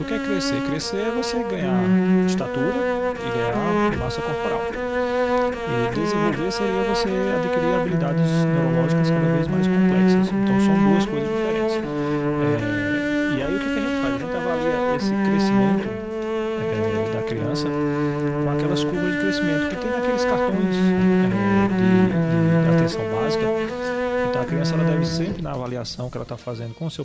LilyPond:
\new Staff \with { instrumentName = "cello" } { \time 4/4 \tempo 4 = 76 cis'4 ais4 fis4 b4 | ais8 gis8 ais4 b4 ais8 gis8 | ais4 b4 e2 | fis4 g4 a4 d4 |
d'4 cis'4 b4 g4 | a2 d2 | d'4 b4 fis4 g8 fis8 | e4 a4 b4 e4 | }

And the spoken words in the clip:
O que é crescer? Crescer é você ganhar estatura e ganhar massa corporal. E desenvolver seria você adquirir habilidades neurológicas cada vez mais complexas. Então são duas coisas diferentes. É, e aí o que, que, a gente faz? A gente avalia esse crescimento é, da criança com aquelas curvas de crescimento que tem naqueles cartões é, de, de atenção básica então a criança ela deve sempre na avaliação que ela está fazendo com o seu